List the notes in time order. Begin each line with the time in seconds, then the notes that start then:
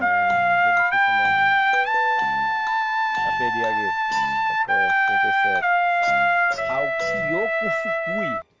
0.00 F5
0.91 G5
1.85 A5
4.67 G5
5.61 F5
6.57 E5